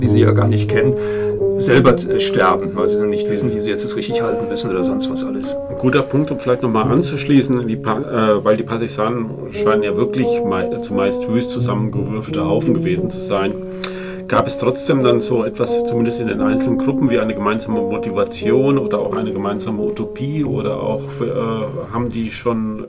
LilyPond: \new Staff \with { instrumentName = "tuba" } { \time 4/4 \tempo 4 = 88 gis,4 gis4 g8 f8 g4 | gis2 ais4 c'4 | cis'2 cis2~ | cis2 gis4 ais4 |
b4 b,8 cis8 dis8 e8 fis4~ | fis4 cis'4 gis4 ais4 | c'4 cis'4 ais4 gis4 | fis4 gis4 cis2 | }